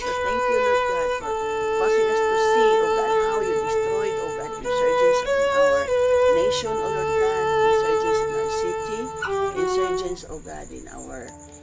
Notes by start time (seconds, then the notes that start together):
0.00 B4
1.21 A4
4.64 B4
5.25 C#5
5.87 B4
6.63 A4
9.24 G4
9.55 F#4